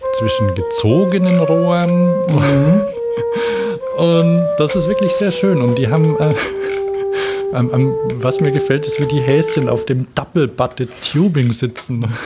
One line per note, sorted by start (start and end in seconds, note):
0.01 0.57 C5
0.57 0.86 A#4
0.88 1.17 C5
1.17 1.75 C#5
1.75 2.33 C5
2.35 2.93 C#5
2.93 3.79 A#4
3.79 4.08 C5
4.11 4.67 D5
4.67 5.25 C5
5.26 5.84 B4
5.84 6.41 A4
6.41 7.58 G4
7.58 8.16 A4
8.16 8.72 G4
8.72 9.88 A4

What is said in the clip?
zwischen gezogenen Rohren. Mhm. Und das ist wirklich sehr schön. Und die haben, äh, ähm, was mir gefällt, ist, wie die Häschen auf dem Double-Butted Tubing sitzen.